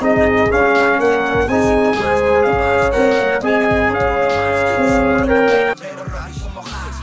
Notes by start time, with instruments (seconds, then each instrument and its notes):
0.00 tuba C4, trombone D#4, horn G#4, trumpet D#5
0.50 trombone C#4, tuba C#4, trumpet F5
0.99 tuba A#3, horn A#4, trumpet F#5
1.47 tuba C4, trombone D#4, horn G#4, trumpet G#5
1.95 tuba G#3, trombone G#4, horn C5
2.42 tuba C#4, horn C#5, trumpet F5
2.92 tuba C4, trombone A#4, trumpet F#5
3.18 tuba A#3
3.41 tuba C4, trombone G#4, horn D#5, trumpet G#5
3.90 tuba C#4, horn C#5, trumpet F5
4.77 tuba C4
5.27 trombone A#4, trumpet G5
5.49 tuba A#3